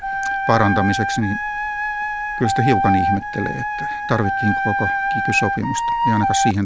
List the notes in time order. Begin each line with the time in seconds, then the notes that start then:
0.00 G5
1.19 G#5
2.42 G5
3.18 G#5
4.22 G5
5.61 A#5
6.22 G5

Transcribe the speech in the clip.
parantamiseksi, niin kyllä sitä hiukan ihmettelee, että tarvittiin koko kikysopimusta. Ja ainakaan siihen